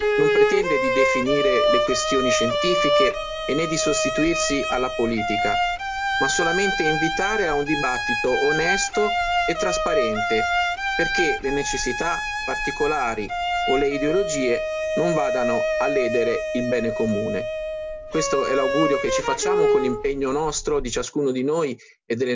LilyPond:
\new Staff \with { instrumentName = "violin" } { \time 4/4 \tempo 4 = 96 gis'4 c''4 d''4 dis''4 | d''4 dis''2.~ | dis''16 f''4 g''2~ g''8.~ | g''16 gis''4 g''4 f''4 dis''8.~ |
dis''16 f''4 g''4 gis''4.~ gis''16~ | gis''4~ gis''16 f''4 dis''4.~ dis''16~ | dis''1~ | dis''4 cis''4. c''16 ais'16 gis'4 | }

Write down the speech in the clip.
non pretende di definire le questioni scientifiche e né di sostituirsi alla politica, ma solamente invitare a un dibattito onesto e trasparente, perché le necessità particolari o le ideologie non vadano a ledere il bene comune. Questo è l'augurio che ci facciamo con l'impegno nostro di ciascuno di noi e delle